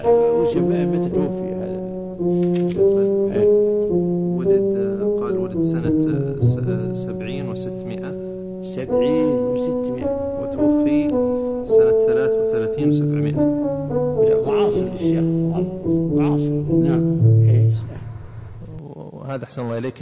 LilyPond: \new Staff \with { instrumentName = "tuba" } { \time 4/4 \tempo 4 = 108 ais4 f4 fis2 | f4 g4 gis4 f4 | g4 gis8 fis8 e8 dis8 cis8 b,8 | fis1 |
b2 cis'4 d'4 | b4 a2 d4 | d'8 cis'8 b8 a8 gis8 fis8 e4 | fis8 e8 d4 e4 a,4 | }